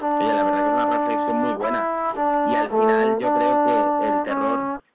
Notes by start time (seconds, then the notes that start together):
0.00 D4
1.61 E4
2.15 D4
2.71 A3
3.21 D4
4.26 C#4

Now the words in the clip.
Oye, la verdad que es una reflexión muy buena. Y al final yo creo que el terror